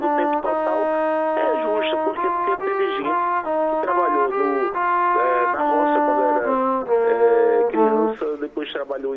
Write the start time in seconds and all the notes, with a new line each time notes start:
0.00 D4
0.45 D#4
2.16 F4
2.60 G4
3.04 F4
3.44 D#4
3.86 F4
4.30 G4
4.74 F4
5.57 D4
6.43 C4
6.86 A#3
7.72 A3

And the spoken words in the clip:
do tempo total é justa, porque, porque teve gente que trabalhou no, é, na roça quando era é, criança, depois trabalhou